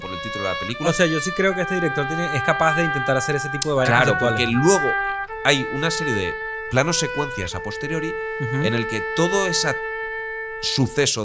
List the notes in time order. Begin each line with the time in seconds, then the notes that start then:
0.00 C#5
0.72 D5
1.48 G4
3.76 F#4
4.52 G4
5.28 A4
6.75 B4
7.50 A4